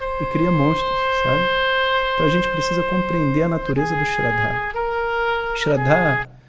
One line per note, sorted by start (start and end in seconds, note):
0.00 3.75 C5
3.75 4.74 G#4
4.74 5.74 A#4
5.75 6.25 G#4